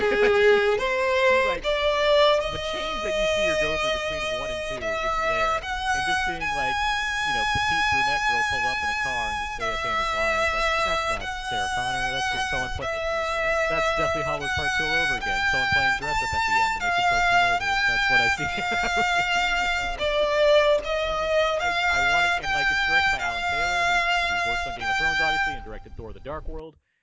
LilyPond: \new Staff \with { instrumentName = "violin" } { \time 4/4 \tempo 4 = 75 gis'4 c''4 d''4 dis''4~ | dis''2 e''4 fis''4 | gis''1 | e''2 fis''2 |
e''2 fis''4 g''4 | a''4 f''4 g''4 f''4~ | f''4 d''4 dis''4 f''4 | g''4 f''2 g''4 | }